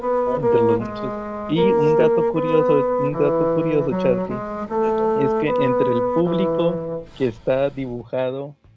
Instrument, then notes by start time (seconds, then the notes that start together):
bassoon
0.00 B3
0.41 A#3
0.78 G#3
1.55 A#3
2.33 B3
3.12 E3
3.90 F#3
4.28 G#3
4.69 A3
5.45 B3
6.24 E3